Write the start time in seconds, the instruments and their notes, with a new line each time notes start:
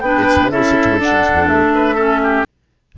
0.00 bassoon B3, clarinet D4, oboe B4, flute G5
0.50 bassoon C#4, clarinet E4, oboe A4, flute E5
0.98 bassoon D4, clarinet D4, flute F#5
1.46 bassoon A3, flute E5
1.74 oboe B4
1.95 clarinet C#4, oboe A4
2.23 oboe G4